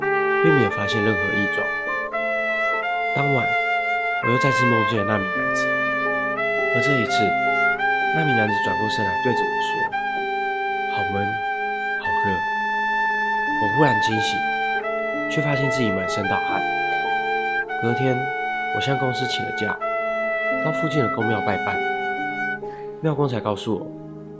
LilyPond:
\new Staff \with { instrumentName = "trumpet" } { \time 4/4 \tempo 4 = 85 g'4 d''2 e''4 | f''2 c''4 d''4~ | d''4 e''4 f''4 g''4 | a''2 g''2~ |
g''4 a''2. | g''4 e''2 g''4~ | g''4 fis''2. | e''2 fis''2 | }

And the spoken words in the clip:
并没有发现任何异状。当晚，我又再次梦见了那名男子，而这一次，那名男子转过身来对着我说：“好闷，好热。”我忽然惊醒，却发现自己满身大汗。隔天，我向公司请了假，到附近的公庙拜拜。庙公才告诉我，